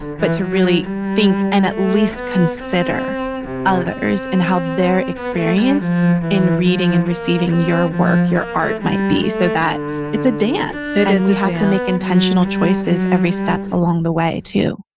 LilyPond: \new Staff \with { instrumentName = "cello" } { \time 4/4 \tempo 4 = 140 d8 e8 fis4 g2 | a4 b4 c'2 | c4 c'2. | b8 a8 g8 f4 e4 f8~ |
f8 ais4 c'4 f4 ais8 | a8 g4 a4 d4.~ | d4 d'4 ais4 b4 | fis4 g4 fis4 g4 | }